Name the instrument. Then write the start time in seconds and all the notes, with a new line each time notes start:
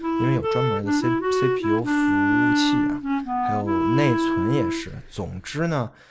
clarinet
0.00 E4
0.41 A4
0.83 D4
1.00 E4
1.20 F#4
1.60 E4
1.83 D4
3.00 C#4
3.24 B3
3.63 E4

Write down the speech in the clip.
因为有专门的 C CPU 服务器啊，还有内存也是。总之呢，